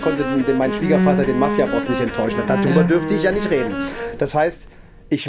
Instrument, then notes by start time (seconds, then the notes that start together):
cello
0.00 C#4
0.18 C4
0.41 A#3
0.65 G#3
0.82 F#3
1.25 G#3
1.66 C#4
1.86 C4
2.09 A#3
2.28 G#3
2.47 G3
2.68 F3
2.89 D#3
3.34 G#3
3.52 A#3
3.71 C#4
3.93 A#3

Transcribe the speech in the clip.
konnte den, den, meinen Schwiegervater, den Mafia-Boss, nicht enttäuschen. Darüber Ja. dürfte ich ja nicht reden. Das heißt, ich